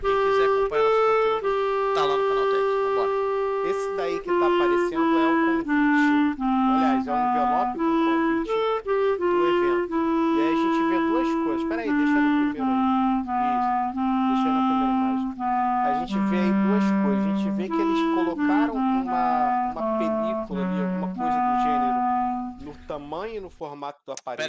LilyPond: \new Staff \with { instrumentName = "clarinet" } { \time 4/4 \tempo 4 = 85 g'4 a'4 g'2~ | g'2 f'4 e'4 | d'4 c'4 b4 e'4 | a'8 g'8 f'4 e'2~ |
e'8. d'4 c'4 b4 c'16~ | c'4.~ c'16 b4 g4~ g16~ | g4 e'4 d'8 c'8 b4 | a4 fis4 b2 | }